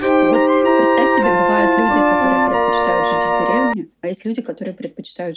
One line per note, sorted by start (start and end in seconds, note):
0.00 0.61 D#4
0.00 1.21 G4
0.00 1.89 C5
0.00 0.33 G5
0.33 0.48 A#5
0.48 0.63 C6
0.61 1.24 E4
0.61 1.24 A#5
1.21 3.71 F4
1.21 1.55 F4
1.21 2.49 A5
1.55 1.87 E4
1.89 2.19 D4
1.89 3.73 D5
2.19 2.50 C4
2.50 3.73 A#3
2.50 3.73 A#5